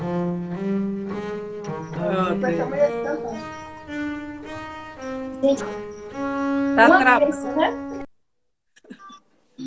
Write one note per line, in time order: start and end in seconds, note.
0.00 0.55 F3
0.55 1.10 G3
1.12 1.67 G#3
1.67 1.95 D#3
1.96 2.22 F3
2.22 2.50 G3
2.51 2.78 G#3
2.78 3.32 A#3
3.32 3.87 D#4
3.87 4.43 D4
4.45 4.97 D#4
4.97 5.52 C4
5.56 6.12 G#3
6.12 8.05 C#4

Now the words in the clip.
Oh, Deus. Gente, Tá uma travando. terça, né?